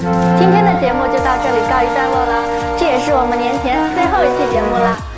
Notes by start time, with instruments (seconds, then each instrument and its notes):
0.00 cello F3, saxophone C4 A4, flute F5
0.85 cello A#3, saxophone D4 A#4
3.69 saxophone D#4, cello D#4, flute F#5
3.91 cello C#4, saxophone E4
4.11 cello B3, saxophone F#4 B4
4.33 cello A#3
4.52 cello G#3, flute D#5
4.74 cello F#3, saxophone A#4